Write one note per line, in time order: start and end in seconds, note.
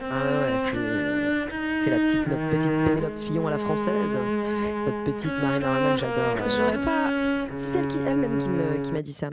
0.00 0.73 C4
0.73 1.48 D4
1.50 2.25 D#4
2.26 2.98 D#3
2.98 5.23 G#3
5.24 5.61 C#4
5.61 5.99 C4
5.99 6.36 A#3
6.39 6.73 B3
6.73 7.48 C#4
7.49 8.99 C#3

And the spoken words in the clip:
Ah ouais, ouais, c'est c'est la petite notre petite Pénélope Fillon à la française. Notre petite Marina Rollman, j'adore. euh. J'aurais pas. C'est celle qui elle-même qui me qui m'a dit ça.